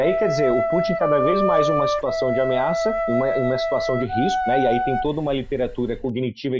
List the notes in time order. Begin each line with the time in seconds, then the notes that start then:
0.00 E5
0.99 D5
2.04 E5
4.05 F#5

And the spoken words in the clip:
aí quer dizer, o Putin cada vez mais uma situação de ameaça, uma, uma situação de risco, né? E aí tem toda uma literatura cognitiva